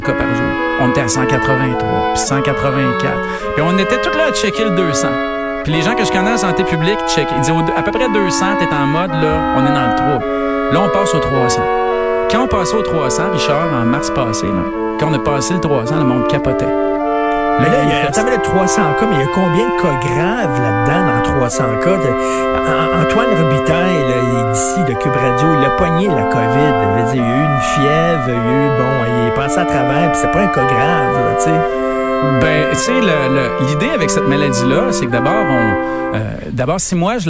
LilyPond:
<<
  \new Staff \with { instrumentName = "flute" } { \time 4/4 \tempo 4 = 53 cis''4. fis''8 cis''4 dis''4 | e''4 fis''4 gis''4 a''4 | gis''8 fis''8 e''4 fis''8 e''8 d''4~ | d''4 cis''4 d''8 e''8 f''4 |
g''4 a''4 g''4 e''4~ | e''4. f''8 g''4 f''4 | e''2 f''4 g''8 f''8 | e''4 d''2 c''4 | }
  \new Staff \with { instrumentName = "oboe" } { \time 4/4 gis'4 a'8 b'8 cis''4 c''4 | cis''4 b'2 cis''4 | dis''4 cis''2 b'4~ | b'4 a'2 d''4 |
c''2 d''4 c''4~ | c''2 d''4 c''4 | d''4 cis''4 d''2 | c''2 b'4 g'4 | }
  \new Staff \with { instrumentName = "clarinet" } { \time 4/4 e'2 a'4 gis'4~ | gis'4 fis'4 e'2 | dis'4 gis'4 fis'2 | e'2 f'8 g'8 a'4 |
g'4 f'4 d'4 g'4~ | g'2. c'4 | b4 a'2 g'4~ | g'4 a'4 g'8 f'8 e'4 | }
  \new Staff \with { instrumentName = "bassoon" } { \time 4/4 cis'8 b8 a4 gis8 fis8 gis4 | cis'4 dis'4 e'4 cis'4 | c'4 cis'8 b8 ais4 b8 a8 | gis4 a4 d'2 |
e'4 f'4 b4 c'4~ | c'2 b4 a4 | gis4 a4 d'4 b4 | c'4 f4 g4 c4 | }
>>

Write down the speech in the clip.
cas par jour. On était à 183, puis 184. Puis on était tous là à checker le 200. Puis les gens que je connais en santé publique, check, ils disent à peu près 200, t'es en mode, là, on est dans le trouble. Là, on passe au 300. Quand on passait au 300, Richard, en mars passé, là, quand on a passé le 300, le monde capotait. Mais là, il y a, attends, mais là, 300 cas, mais il y a combien de cas graves là-dedans dans 300 cas? Antoine Robitaille, d'ici de Cube Radio, il a pogné la COVID. Je veux dire, il y a eu une fièvre, il y a eu, bon, il est passé à travers, puis c'est pas un cas grave, là, tu sais. Ben, tu sais, le- le- l'idée avec cette maladie-là, c'est que d'abord, on, euh, d'abord, si moi je